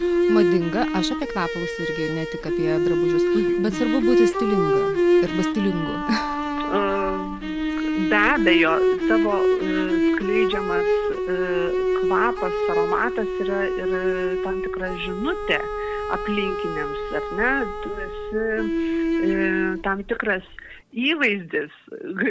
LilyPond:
\new Staff \with { instrumentName = "viola" } { \time 4/4 \tempo 4 = 97 f'4 dis'4 ais'2 | f'2 dis'8 f'8 g'4 | f'8 dis'8 d'2. | dis'4. e'8 fis'8 e'8 fis'8 dis'8 |
e'8 fis'8 gis'4 fis'2 | gis'4 fis'2. | gis'1~ | gis'2 e'2 | }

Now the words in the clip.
madinga, aš apie kvepalus irgi, ne tik apie drabužius, bet svarbu būti stilinga arba stilingu? Be abejo, tavo skleidžiamas kvapas, aromatas yra ir tam tikra žinutė aplinkiniams, ar ne? Tu esi tam tikras įvaizdis,